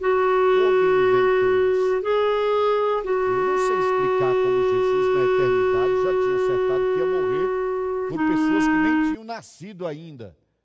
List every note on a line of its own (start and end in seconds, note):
0.00 2.02 F#4
2.02 3.03 G#4
3.04 8.12 F#4
8.14 9.15 D#4